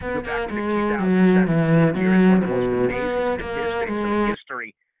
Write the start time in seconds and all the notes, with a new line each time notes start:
0.01 B3
0.24 A#3
0.50 G#3
0.99 F#3
1.47 E3
1.94 F#3
2.44 B2
2.90 B3
3.39 A#3
3.87 G#3